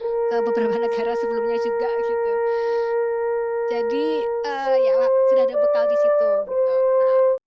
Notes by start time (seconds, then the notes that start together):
0.00 A#4
4.63 C5
5.53 D5
6.47 C5